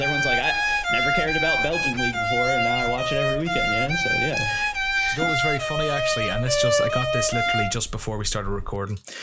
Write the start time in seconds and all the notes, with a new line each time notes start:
0.00 G5
0.42 G#5
0.83 F5
1.27 G5
1.72 G#5
1.97 G5
2.12 F5
2.97 D#5
3.46 F5
3.88 G5
4.32 G#5
4.74 G5
5.17 F5
5.58 D#5
6.46 D5
6.89 D#5
7.31 F5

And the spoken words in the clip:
Everyone's like, I never cared about Belgian league before, and now I watch it every weekend. Yeah. So yeah. You know, it was very funny actually, and this just I got this literally just before we started recording.